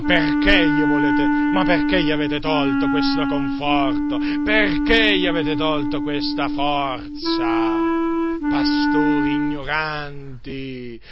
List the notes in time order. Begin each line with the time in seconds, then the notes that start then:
0.00 D4
2.44 C#4
3.62 D4
7.22 E4
8.39 D4